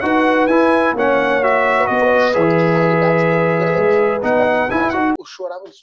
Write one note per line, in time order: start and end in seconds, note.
0.00 0.47 D#4
0.00 0.49 F#4
0.00 0.96 B4
0.00 0.47 F#5
0.47 0.94 E4
0.47 0.96 E4
0.47 0.94 G#5
0.94 1.87 A#3
0.94 1.42 C#4
0.94 1.88 C#5
0.94 1.43 F#5
1.42 2.33 F#4
1.42 1.86 E5
1.86 2.35 B3
1.86 5.16 B4
1.86 2.33 D#5
2.33 3.75 E3
2.33 4.20 G#4
2.33 4.21 E5
3.75 4.22 G#3
4.21 4.69 B3
4.21 4.68 D#4
4.21 4.70 F#5
4.70 4.93 E4
4.70 4.92 E4
4.70 4.89 G#5
4.89 5.16 D#4
4.89 5.16 F#4
4.89 5.13 F#5